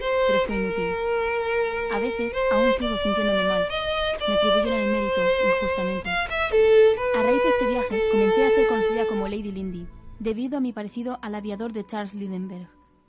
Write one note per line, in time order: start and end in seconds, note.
0.00 0.47 C5
0.48 2.32 A#4
2.32 2.79 C5
2.81 3.69 D5
3.69 4.15 D#5
4.20 4.64 D5
4.64 6.04 C5
6.04 6.27 F5
6.30 6.51 E5
6.51 6.96 A4
6.96 7.89 B4
7.90 9.29 A4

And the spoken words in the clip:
pero fue inútil. A veces aún sigo sintiéndome mal. Me atribuyeron el mérito injustamente. A raíz de este viaje comencé a ser conocida como Lady Lindy, debido a mi parecido al aviador de Charles Lindenberg.